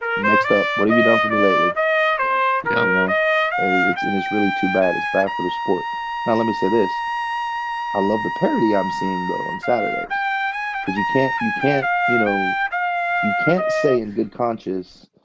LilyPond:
\new Staff \with { instrumentName = "trumpet" } { \time 4/4 \tempo 4 = 137 ais'8 c''8 d''4 dis''4 d''4 | dis''4 c''4 ais'4 dis''4 | f''4 g''2 gis''4 | ais''1~ |
ais''1~ | ais''2 f''4 g''4 | gis''8 g''16 gis''16 ais''4 gis''8 g''8 f''4 | g''4 f''2 dis''4 | }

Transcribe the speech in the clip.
next up, what have you done for me lately? yeah, you know, it's and it's really too bad. It's bad for the sport. Now, let me say this: I love the parody I'm seeing though on Saturdays because you can't you can't you know you can't say in good conscience,